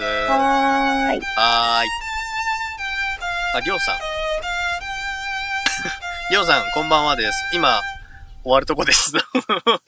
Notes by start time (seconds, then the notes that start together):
0.00 E5
0.39 F#5
1.21 G5
1.61 A#5
2.01 A5
2.77 G5
3.20 F5
3.60 G5
4.00 D#5
4.42 F5
4.80 G5
6.01 F5
7.22 G5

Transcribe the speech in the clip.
ははーい。ーい。あ、りょうさん。りょうさん、こんばんはです。今、終わるとこです。